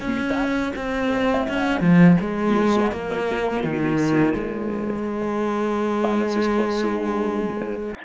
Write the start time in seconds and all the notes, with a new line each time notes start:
0.00 C#4
0.75 C4
1.48 C#4
1.80 F3
2.20 G#3
2.91 A#3
3.63 D#3
4.33 G#3